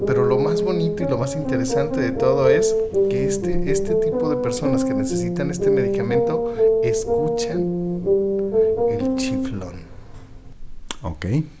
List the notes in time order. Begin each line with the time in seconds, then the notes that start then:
0.00 G#3
0.99 C#4
1.44 C4
1.69 A#3
1.89 C4
2.16 A#3
2.41 A3
2.92 G3
3.42 F3
3.66 G3
3.86 A3
4.12 B3
4.62 C4
5.09 F3
5.59 G3
6.08 A#3
6.56 A3
7.06 A#3
7.53 F3
8.04 G3
8.51 A3
8.76 A#3
8.99 C4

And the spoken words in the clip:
Pero lo más bonito y lo más interesante de todo es que este, este tipo de personas que necesitan este medicamento escuchan el chiflón. Ok.